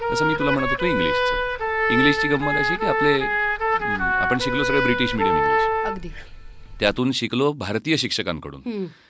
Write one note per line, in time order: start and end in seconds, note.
0.00 0.39 A#4
0.39 0.57 B4
0.57 0.77 C#5
0.78 1.58 B4
1.59 2.39 A4
2.40 2.79 G#4
2.79 3.19 A4
3.19 3.59 G#4
3.59 3.79 A4
3.79 3.98 G#4
3.98 4.38 F#4
4.39 5.18 B4
5.18 5.98 A4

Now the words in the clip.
जसं मी तुला म्हणत होतो इंग्लिशचं. इंग्लिशची गंमत अशी की आपले आपण शिकलो सगळे ब्रिटिश मिडियम इंग्लिश. अगदी. त्यातून शिकलो भारतीय शिक्षकांकडून.